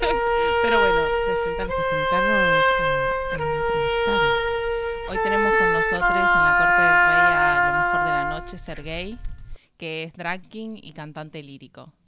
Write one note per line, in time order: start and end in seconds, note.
0.00 1.68 A#4
1.68 3.38 C5
3.38 5.10 A#4
5.14 5.99 A4
5.99 8.56 F4